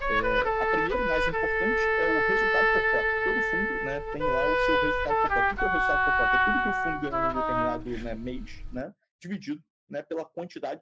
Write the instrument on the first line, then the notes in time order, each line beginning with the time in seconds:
oboe
0.00 C#5
0.23 B4
0.44 A4
0.90 B4
1.32 A4
4.19 B4
5.08 A4
5.29 G4
5.57 F#4
7.11 E4
7.33 D#4